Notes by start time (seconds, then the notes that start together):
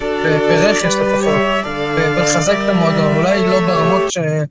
0.00 D4 F#4 A4 D5
0.80 G3 G4 B4
1.21 C#5 E5
1.62 D3 A4 D5 F5
2.46 G3 A#4 E5
3.26 A3 A4 C#5
3.72 G4